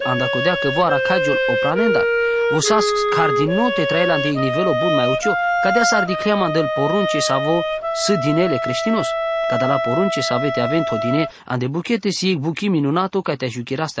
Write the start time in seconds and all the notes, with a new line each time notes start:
0.00 C#5
0.87 C5
1.74 A#4
2.62 G#4
3.47 C#5
4.34 D#5
5.21 F5
6.07 D#5
7.81 E5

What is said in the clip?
anda codea că voara cagiol o pralendar. Vosas cardino te traelan de nivelo bun mai ucio, cadea s-ar dicleama del porunce sa vo dinele creștinos. Cada la porunce să avete avent odine, ande buchete si buchi minunato ca te ajuchiraste